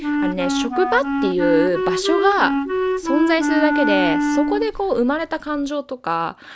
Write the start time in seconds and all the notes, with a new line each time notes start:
0.00 D4
0.35 C#4
0.68 B3
1.00 C#4
1.36 D4
1.71 F#4
2.02 G4
2.36 C#4
2.65 F#4
3.02 E4
3.36 D4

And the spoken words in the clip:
あのね、職場っていう場所が存在するだけで、そこでこう生まれた感情とか、